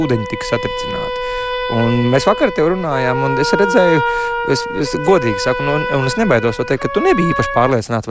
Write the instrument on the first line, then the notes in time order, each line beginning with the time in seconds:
oboe
0.00 B4
2.90 A#4
4.83 B4
6.77 C#5